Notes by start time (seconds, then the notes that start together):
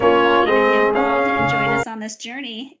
0.00 A#3 C#4 F4 C#5
0.45 G#3 C4 G#4 D#5
0.94 C#4 F5
1.39 C#3
1.66 A#4